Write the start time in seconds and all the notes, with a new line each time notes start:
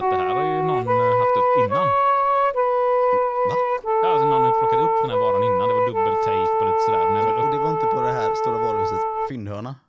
0.00 F#4
0.85 B4
1.68 C#5
2.53 B4
3.83 A4
5.09 B4
5.91 A4